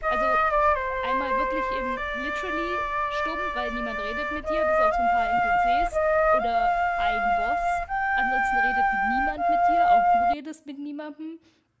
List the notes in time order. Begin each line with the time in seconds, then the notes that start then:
0.02 D#5
0.50 D5
0.75 C5
1.96 D5
4.43 D#5
4.91 F5
5.92 D#5
6.39 F5
7.87 G5
9.36 F5